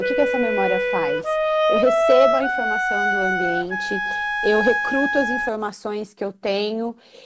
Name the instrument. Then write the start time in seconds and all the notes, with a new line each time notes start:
clarinet
0.00 B4
1.23 D#5
1.84 E5
2.41 F#5
3.69 G#5